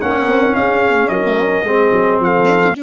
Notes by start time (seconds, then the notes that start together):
0.00 A#3 C#4 A#4 F#5
0.27 C4
0.54 C#4 G#4 F5
1.08 F#3 A#4 D#5
1.63 G#3 C4 G#4
1.92 F#3
2.19 F3 A4 F5